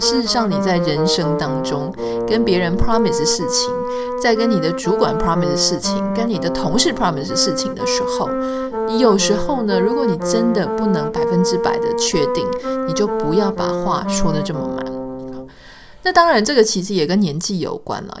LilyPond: \new Staff \with { instrumentName = "bassoon" } { \time 4/4 \tempo 4 = 124 ais8 gis8 g8 f8 dis8 d8 c4 | ais,2 ais4 b4~ | b4 c'4 a4 f4 | g4 c2 c'4 |
b4 c'4 a4 f4 | ais4 f4 a4 ais4~ | ais4 b4 c'4 a4 | f4 g4 c2 | }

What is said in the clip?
事实上，你在人生当中 跟别人 promise 事情，在跟你的主管 promise 事情，跟你的同事 promise 事情的时候，你有时候呢，如果你真的不能百分之百的确定，你就不要把话说的这么满。那当然，这个其实也跟年纪有关了。